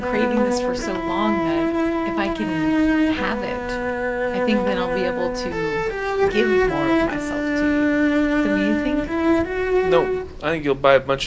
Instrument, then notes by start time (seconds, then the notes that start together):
cello
0.00 B3
0.81 E4
2.36 D#4
3.17 B3
5.51 A4
5.90 G4
6.30 F#4
6.68 E4
7.09 D4
9.07 E4
9.44 F#4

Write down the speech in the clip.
craving this for so long that if I can have it, I think then I'll be able to give more of myself to you. Than what you think? No, I think you'll buy a bunch